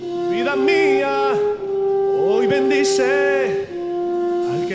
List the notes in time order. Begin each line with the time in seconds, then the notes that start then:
0.00 F4
0.51 G4
1.04 G#4
1.57 G4
3.68 F4